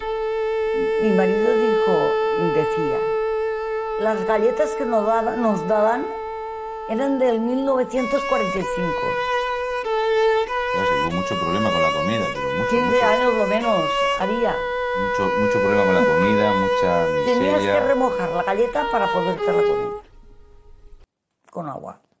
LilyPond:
\new Staff \with { instrumentName = "violin" } { \time 4/4 \tempo 4 = 96 a'1~ | a'1~ | a'1~ | a'8. cis''4 b'2 a'16~ |
a'8. b'4 cis''2 b'16~ | b'4.~ b'16 cis''4 b'4~ b'16~ | b'1~ | b'2 ais'4 gis'4 | }